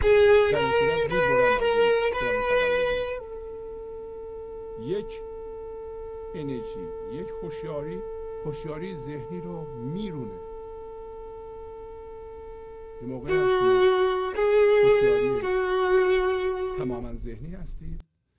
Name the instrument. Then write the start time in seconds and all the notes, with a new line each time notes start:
violin
0.01 G#4
0.53 A#4
1.10 B4
1.59 A#4
2.12 B4
3.19 A4
13.28 F#4
14.35 G#4
15.41 F#4